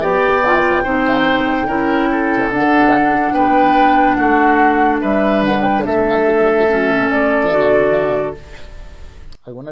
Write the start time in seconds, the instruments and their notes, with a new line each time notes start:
0.00 bassoon B3, clarinet G4, oboe D5, flute G5
0.45 clarinet F4
0.83 bassoon C4, clarinet D#4, oboe C5
1.67 bassoon C#4, clarinet E4, oboe A#4
2.11 oboe A4
2.50 bassoon D4, clarinet D4, flute F#5
3.32 bassoon B3, oboe B4, flute G5
4.14 bassoon A3, oboe F#4, flute F#5
5.01 bassoon G3, oboe B4, flute E5
5.44 flute F#5
5.61 flute G5
5.85 bassoon A3, oboe A4, flute E5
6.68 clarinet C#4
7.09 flute D5
7.50 bassoon D3, clarinet F#4